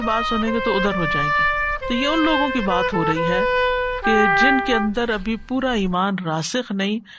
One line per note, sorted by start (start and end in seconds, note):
0.00 0.45 D#5
0.46 0.88 C5
0.88 1.78 D5
1.81 2.69 C5
2.69 2.91 B4
2.92 3.14 A4
3.15 4.02 B4
4.02 4.92 G4